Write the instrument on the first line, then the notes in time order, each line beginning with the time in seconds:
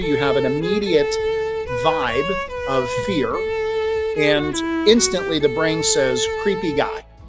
violin
0.01 A4
0.61 G#4
0.85 A4
1.66 B4
2.07 C#5
2.48 B4
3.33 A4
4.15 G#4
4.36 F#4
4.52 E4
4.96 F#4
5.16 G4
5.39 A4